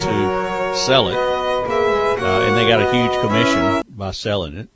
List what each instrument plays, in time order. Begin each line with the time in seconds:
0.00 double bass F#3, horn F#4, saxophone A#4, violin C#5
1.09 double bass B3, saxophone B4, violin D#5
1.65 double bass A#3, horn G#4, violin E5
1.90 double bass G#3
2.16 double bass A#3, horn F#4, saxophone C#5, violin F#5
2.74 double bass B3, saxophone B4, violin D#5
3.28 double bass C#4, horn E4, violin E5
3.57 saxophone A#4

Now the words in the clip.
to sell it, uh, and they got a huge commission by selling it.